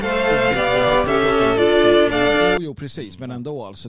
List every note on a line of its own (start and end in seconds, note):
0.00 0.52 A3
0.00 0.54 A4
0.00 0.54 C5
0.00 1.04 F5
0.54 1.05 B3
0.54 1.57 G4
0.54 1.07 D5
1.05 1.56 C#4
1.05 2.10 A4
1.05 1.57 E5
1.56 2.57 D4
1.56 2.09 F4
1.56 2.09 D5
2.10 2.57 A4
2.10 2.57 D5
2.10 2.57 F5